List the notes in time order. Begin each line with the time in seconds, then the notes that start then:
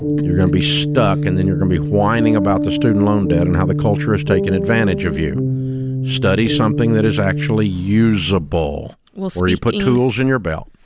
0.00 D3
2.15 D4
3.21 D3
4.26 G3
5.33 C3
6.45 D3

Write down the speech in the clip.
You're going to be stuck, and then you're going to be whining about the student loan debt and how the culture has taken advantage of you. Study something that is actually usable, Well, where you put tools in your belt.